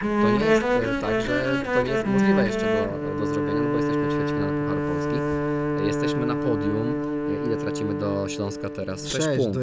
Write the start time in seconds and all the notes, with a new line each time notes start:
0.01 G#3
0.40 A3
0.61 B3
0.84 C#4
1.04 A3
1.26 D4
1.44 C#4
1.65 B3
1.86 A3
2.05 G3
2.47 A3
2.89 D3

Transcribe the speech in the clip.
To nie jest e, tak, że to nie jest możliwe jeszcze do, do zrobienia, no bo jesteśmy w ćwierćfinale Pucharu Polski. E, Jesteśmy na podium. E, Ile tracimy do Śląska teraz? 6 6 punktów.